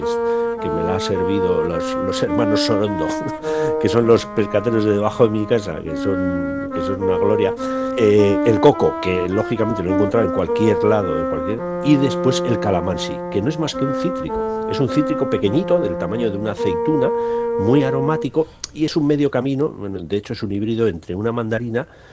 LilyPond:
\new Staff \with { instrumentName = "bassoon" } { \time 4/4 \tempo 4 = 105 ais4 a4 ais4 c'4 | d'4 dis'4 dis4 gis4~ | gis2~ gis16 cis'4. c'16~ | c'16 ais4 c'4 d'4 e'8.~ |
e'16 f'8 e'8 d'8 c'8 ais4 c'8.~ | c'16 f2.~ f8. | c'4 a4 c'4 f4~ | f4 ais2. | }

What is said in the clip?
es que me la ha servido los, los hermanos Sorondo, que son los pescateros de debajo de mi casa, que son, que son una gloria. Eh, el coco, que lógicamente lo he encontrado en cualquier lado, en cualquier. Y después el calamansi, que no es más que un cítrico. Es un cítrico pequeñito, del tamaño de una aceituna, muy aromático, y es un medio camino, de hecho es un híbrido entre una mandarina